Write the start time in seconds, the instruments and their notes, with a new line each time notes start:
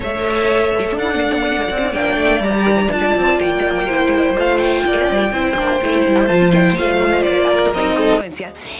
0.00 cello A3, viola A4, violin C#5 E5
0.95 cello D4, violin D5 F#5
1.70 cello C4
1.93 cello A#3, viola D4, violin G5
2.16 cello A3
2.39 cello G3, viola G4, violin A#5
2.90 cello D4, viola F4, violin A5
3.16 cello C4
3.39 cello A#3, violin G5
3.86 viola E4, violin C5
4.35 cello A3, viola F4, violin F5
4.58 violin G5
4.85 cello A#3, violin D5
5.10 cello G3
5.31 cello C4, viola E4, violin C5
5.56 cello A#3, viola D4
5.81 cello A3, viola E4
6.06 cello G3
6.26 cello F3, viola F4, violin A5
6.52 viola E4, violin G5
6.77 cello A3, viola F4, violin F5
7.22 cello A#3, violin D5
7.48 violin A#4
7.74 cello C4, viola D#4, violin D#5
7.97 violin A4